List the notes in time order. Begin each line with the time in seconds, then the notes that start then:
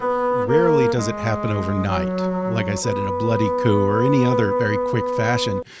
0.00 B3
0.47 A#3
0.96 G#3
1.87 F#3
2.81 B3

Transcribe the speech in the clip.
rarely does it happen overnight. Like I said, in a bloody coup or any other very quick fashion,